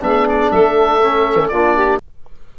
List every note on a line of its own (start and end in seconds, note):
0.00 0.51 B3
0.00 1.00 D4
0.00 0.51 G#4
0.00 0.28 E5
0.28 0.51 D5
0.51 1.52 A3
0.51 1.50 A4
0.51 1.48 E5
1.01 1.51 C#4
1.48 1.99 A#3
1.48 1.99 D4
1.48 1.75 F4
1.48 1.98 D5
1.76 1.99 G4